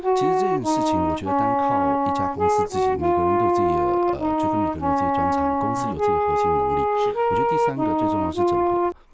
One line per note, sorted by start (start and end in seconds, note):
0.00 0.59 F#4
0.60 1.19 D#4
1.21 2.36 C#4
2.36 2.66 G#4
2.69 2.96 F#4
2.96 4.15 F4
4.16 4.76 D#4
4.76 5.95 C#4
5.96 7.13 G#4
7.13 7.72 A#4
7.74 8.32 D#4
8.32 8.92 F4